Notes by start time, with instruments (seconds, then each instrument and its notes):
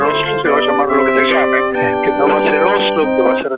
0.00 tuba A3, trombone E4, horn A4, trumpet C5
0.24 trombone F4
0.43 tuba B3, trombone E4, horn G4, trumpet D5
0.65 trombone D4
0.87 trombone C4, tuba C4, trumpet E5
1.29 trumpet D5
1.72 tuba B3, trombone D4, trumpet G5
2.15 tuba G3, horn B4
2.99 tuba C4, trombone D#4, horn C5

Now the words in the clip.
Oslo, se va a llamar lo que se llame, que no va a ser Oslo, que va a ser